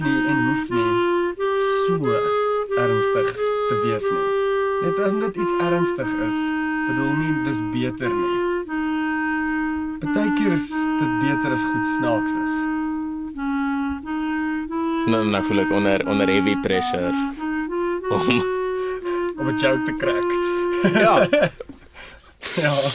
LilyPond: \new Staff \with { instrumentName = "clarinet" } { \time 4/4 \tempo 4 = 90 dis'4 f'4 g'4 gis'4 | g'4 gis'4 g'2 | f'4 dis'2. | f'4 dis'2 d'4 |
dis'1 | cis'4 dis'4 e'4 dis'4 | cis'4 b8 cis'8 dis'8 f'8 fis'4~ | fis'8 f'8 dis'4 f'2 | }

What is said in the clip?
nie en hoef nie so ernstig te wees nie. Net omdat iets ernstig is, bedoel nie dis beter nie. Partykeer is dit beter as goed snaaks is. Nou nou voel ek onder onder heavy pressure om Om 'n joke te crack. ja, ja.